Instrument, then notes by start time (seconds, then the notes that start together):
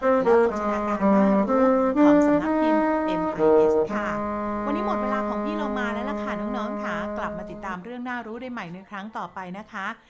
bassoon
0.01 C4
0.24 A#3
0.50 G#3
0.99 G3
1.46 C4
1.94 D4
2.41 D#4
3.37 D#3
3.88 G#3